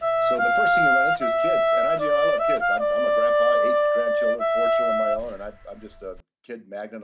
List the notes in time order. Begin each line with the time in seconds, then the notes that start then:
0.00 E5
0.37 F5
1.19 E5
1.99 D5
2.38 E5
2.59 F5
2.78 D5
4.38 E5